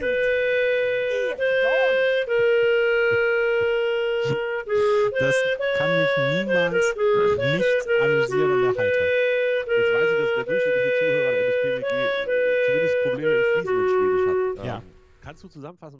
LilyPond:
\new Staff \with { instrumentName = "clarinet" } { \time 4/4 \tempo 4 = 132 b'2. c''4~ | c''4 ais'2.~ | ais'2~ ais'16 gis'4 c''8.~ | c''16 cis''2 c''8 ais'8 gis'8.~ |
gis'16 cis''8 b'8 ais'4 fis'4 b'8.~ | b'4~ b'16 ais'4.~ ais'16 b'4~ | b'2 cis''4 b'4~ | b'4 ais'4 fis'2 | }